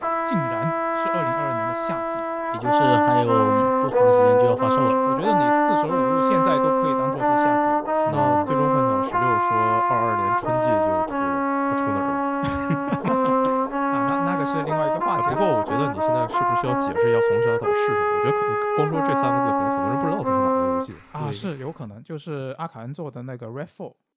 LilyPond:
\new Staff \with { instrumentName = "trombone" } { \time 4/4 \tempo 4 = 92 e'1 | d'4 c'4 b4 c'4 | d'4 c'2 d'4 | dis'8 d'8 c'4 f'2 |
dis'4 cis'2. | c'4 cis'4. dis'8 f'8 dis'8 | cis'8 dis'8 f'8 cis'8 ais'4 gis'4~ | gis'4 cis'2 c'4 | }